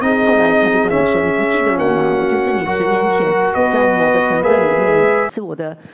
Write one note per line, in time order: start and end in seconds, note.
0.00 0.88 C4
0.00 0.89 D#4
0.00 1.78 G#4
0.00 0.89 D#5
0.89 1.78 C#4
0.89 2.65 C#4
0.89 1.78 E5
1.78 2.65 A#3
1.78 2.65 F#4
1.78 3.54 F#5
2.65 3.54 F#3
2.65 4.41 F#4
2.65 3.53 A#4
3.53 4.42 B3
3.53 5.29 B4
3.53 4.42 D#5
4.42 4.85 A#3
4.42 5.29 G#4
4.42 5.29 E5
4.85 5.29 G#3